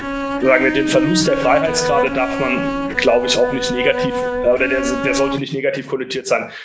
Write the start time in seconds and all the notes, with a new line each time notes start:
0.00 C#4
0.41 D#4
1.24 C#4
1.65 B3
2.07 C#4
2.92 B3
4.57 C#4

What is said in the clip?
sagen wir, den Verlust der Freiheitsgrade darf man, glaube ich, auch nicht negativ, äh, oder der, der sollte nicht negativ konnotiert sein.